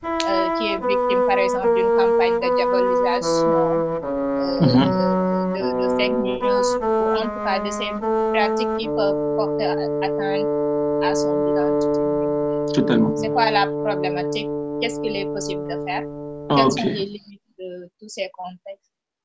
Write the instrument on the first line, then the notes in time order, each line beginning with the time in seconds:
bassoon
0.03 E4
0.80 B3
1.61 A#3
2.40 B3
3.20 E3
4.01 C#3
4.78 F#3
5.58 B2
6.39 B3
6.80 A3
7.20 G#3
8.00 A3
8.81 D3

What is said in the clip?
euh, qui est victime, par exemple, d'une campagne de diabolisation, euh, Mhm. de, de, de fake news, ou en tout cas de ces pratiques qui peuvent porter atteinte à son identité numérique. Totalement. C'est quoi la problématique? Qu'est-ce qu'il est possible de faire? Quelles Ok. sont les limites de tous ces contextes?